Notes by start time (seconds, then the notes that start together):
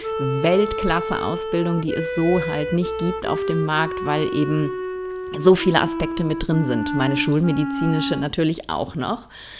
0.00 A4
1.86 B4
2.79 A4
3.23 G4
3.71 F#4
5.55 E4
6.47 D4
7.38 C#4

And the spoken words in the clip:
Weltklasse-Ausbildung, die es so halt nicht gibt auf dem Markt, weil eben so viele Aspekte mit drin sind. Meine schulmedizinische natürlich auch noch.